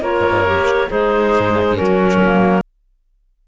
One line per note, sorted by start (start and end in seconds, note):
0.00 0.87 A#3
0.00 0.44 F4
0.00 0.89 A#4
0.00 0.90 C#5
0.45 0.88 G4
0.88 1.78 G#3
0.88 1.75 D#4
0.88 1.75 G#4
0.88 1.76 C5
1.75 2.61 F#3
1.75 2.61 C#4
1.75 2.20 F#4
1.75 2.61 A#4
2.22 2.61 A#3